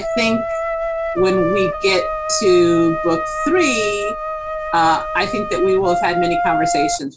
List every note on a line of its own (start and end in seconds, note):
0.00 1.16 E5
1.16 1.72 D5
1.72 5.80 D#5
5.82 6.98 F5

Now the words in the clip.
think when we get to book three, uh, I think that we will have had many conversations